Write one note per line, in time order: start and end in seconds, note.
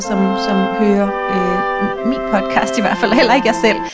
0.00 0.98 A3
0.00 0.99 C4
0.00 0.97 C5
0.00 0.99 F5
0.99 1.97 B3
0.99 2.94 G4
0.99 1.96 D5
0.99 1.96 G5
1.96 2.93 C4
1.96 3.89 C5
1.96 2.93 E5
2.93 3.89 F3
2.93 3.42 F4
2.93 3.89 A5
3.42 3.89 E4